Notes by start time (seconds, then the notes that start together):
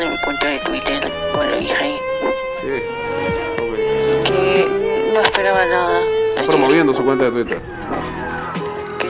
0.00 F5
0.53 D#5
1.07 D5
1.63 C5
2.68 A#4
3.74 A4
4.27 G4
4.80 A4
5.34 B4
5.87 A4
6.39 G4
6.92 F#4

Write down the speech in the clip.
en mi cuenta de Twitter cuando dije Sí, que no esperaba nada. Está ayer, promoviendo su cuenta de Twitter. Que